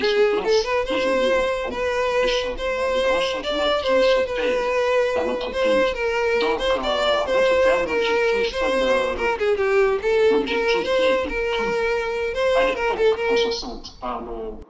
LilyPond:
\new Staff \with { instrumentName = "violin" } { \time 4/4 \tempo 4 = 141 gis'4 a'8 b'8 c''2 | b'2 c''2 | d''4 c''4 b'2~ | b'4 c''4 ais'4. c''8 |
d''4 c''4. ais'4. | c''4. ais'8 gis'8 g'4 a'8~ | a'8 ais'4 c''4 ais'4.~ | ais'4 c''4 ais'8 a'8 ais'4 | }